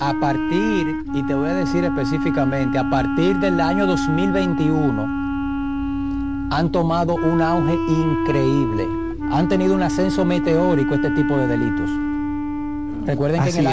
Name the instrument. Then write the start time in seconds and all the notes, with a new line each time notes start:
clarinet
0.00 D#4
1.04 C#4
7.12 E4
9.16 D4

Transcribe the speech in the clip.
A partir, y te voy a decir específicamente, a partir del año 2021 han tomado un auge increíble. Han tenido un ascenso meteórico este tipo de delitos. Recuerden que en el es.